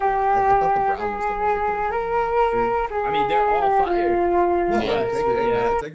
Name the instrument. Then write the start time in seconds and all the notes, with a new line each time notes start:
flute
0.00 G4
0.98 G#4
1.91 A#4
2.90 G#4
3.61 G4
3.86 F4
4.86 A#4